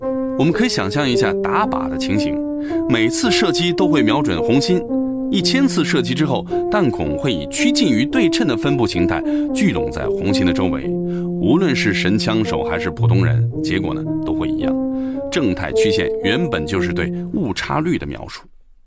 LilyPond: \new Staff \with { instrumentName = "tuba" } { \time 4/4 \tempo 4 = 111 c'4 gis4 g4 c'4 | d'4 e'4 f'4 d'4 | ais4 c'4 f2 | f'4 cis'4 d'4 e'4 |
f'8 e'8 d'8 c'8 ais8 g8 c'4 | f2. ais4 | ais,4 dis4 dis'4 c'4 | cis'4 a4 ais4 f4 | }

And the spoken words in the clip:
我们可以想象一下打靶的情形，每次射击都会瞄准红心。一千次射击之后，弹孔会以趋近于对称的分布形态聚拢在红心的周围。无论是神枪手还是普通人，结果呢都会一样。正态曲线原本就是对误差率的描述。